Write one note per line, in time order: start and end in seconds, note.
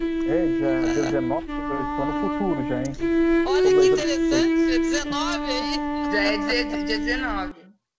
0.00 1.47 E4
1.47 2.97 D4
3.00 3.47 E4
3.47 3.97 F#4
4.02 5.02 E4
5.02 7.51 D4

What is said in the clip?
É, dia 19 do 8, estou no futuro já, hein? Olha que interessante, é 19 aí. Já é dia, dia 19.